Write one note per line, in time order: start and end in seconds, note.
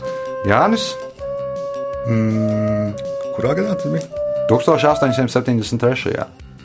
0.00 1.16 C5
1.17 2.32 C#5
2.32 2.90 D#5
2.91 4.08 C#5
4.10 4.67 D5
4.67 5.25 E5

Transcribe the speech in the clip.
Jānis Mm, kurā gadā tas bija? 1873.